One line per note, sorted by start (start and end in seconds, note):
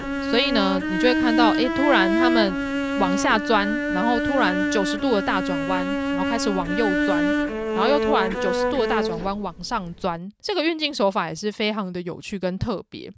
0.00 0.80 C#4
0.80 1.63 D#4
1.63 2.46 E4
2.46 3.30 C#4
3.32 4.98 D4
4.98 6.65 C#4
6.66 7.48 D4
7.48 8.31 A3
8.33 8.75 B3
8.76 9.18 A3